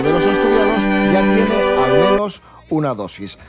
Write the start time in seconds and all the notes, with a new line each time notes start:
0.00 B3 D4 G4 G5
0.75 G3 B4
1.48 B3 G4 D5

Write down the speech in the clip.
de los asturianos ya tiene al menos una dosis.